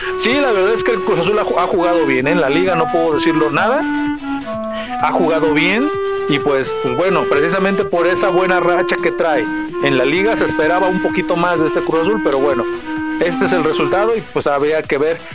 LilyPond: \new Staff \with { instrumentName = "clarinet" } { \time 4/4 \tempo 4 = 136 fis'1 | e'4 d'8 cis'8 b4 e'4 | a8 d'4 cis'8 a4 b8 c'8 | d'4 g'2 a'4 |
g'2 f'2~ | f'4 dis'4 f'4 dis'4~ | dis'2 f'4 dis'4 | f'4 dis'4 c'4 f'4 | }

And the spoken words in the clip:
Sí, la verdad es que el Cruz Azul ha, jugado bien ¿eh? en la liga, no puedo decirlo nada. Ha jugado bien y pues, pues bueno, precisamente por esa buena racha que trae en la liga se esperaba un poquito más de este Cruz Azul, pero bueno, este es el resultado y pues habría que ver